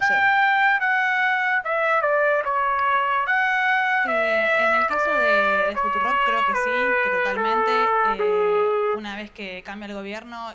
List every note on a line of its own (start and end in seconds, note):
0.00 0.80 G5
0.80 1.62 F#5
1.64 2.01 E5
2.01 2.42 D5
2.44 3.26 C#5
3.26 4.07 F#5
4.07 4.89 E5
4.89 5.71 D5
5.75 6.53 C#5
6.53 7.35 B4
7.36 8.18 A4
8.19 9.01 G#4